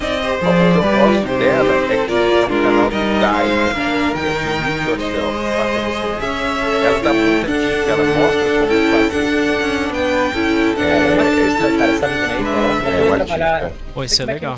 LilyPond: <<
  \new Staff \with { instrumentName = "violin" } { \time 4/4 \tempo 4 = 145 dis''4 d''2 c''4~ | c''4 d''4 ais'4 dis''4 | f''2 g''2 | dis''2. e''4~ |
e''4 g''4 fis''2~ | fis''4 g''4 fis''2 | g''2 fis''4 a''4~ | a''8 g''8 fis''4 e''2 | }
  \new Staff \with { instrumentName = "violin" } { \time 4/4 d''8 c''4. b'4 g'4~ | g'8 a'8 ais'4 f'4 ais'4 | c''4 ais'2. | c''2. cis''4~ |
cis''2 a'2~ | a'1 | b'4 a'2.~ | a'2 b'4 a'4 | }
  \new Staff \with { instrumentName = "viola" } { \time 4/4 dis'8 g'8 gis'4 g'8 f'8 dis'4~ | dis'4 f'4 d'4 dis'4~ | dis'4 d'4 dis'2~ | dis'4 gis'2. |
a'4 e'4 d'2~ | d'4 e'4 d'2~ | d'4 e'4 d'2 | e'4 d'2 cis'4 | }
  \new Staff \with { instrumentName = "cello" } { \time 4/4 c'4 f4 g4 c4 | c'4 ais4 gis4 g4 | gis4 ais4 dis2 | gis2. cis'4~ |
cis'4 a4 d'4 d4 | d'4 cis'4 d'4~ d'16 cis'8. | b4 cis'4 d'2 | cis'4 d'4 gis4 a4 | }
>>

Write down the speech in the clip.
Mas o que eu gosto dela é que é um canal de DIY também, né? Que é Do It Yourself, faça você mesmo. Ela dá muita dica, ela mostra como fazer, né? Ela é uma É, artista, cara, essa menina aí, cara. Ela é podia uma trabalhar. artista. Pô, isso é legal.